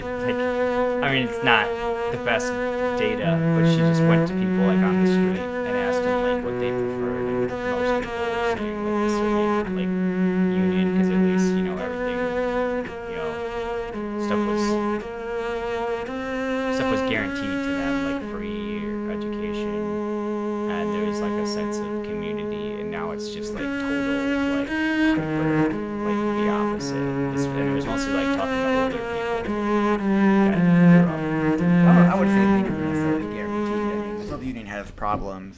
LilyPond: \new Staff \with { instrumentName = "cello" } { \time 4/4 \tempo 4 = 56 b4 ais4 b4 e4 | fis4 b4 b,4 b8 ais8 | gis4 fis2 b4 | ais4 gis4 ais4 c'4 |
cis'4 gis2.~ | gis2 cis'4 dis'8 dis8 | gis4 cis4 cis'8 c'8 ais8 gis8 | g8 f8 dis8 f8 g8 dis8 gis4 | }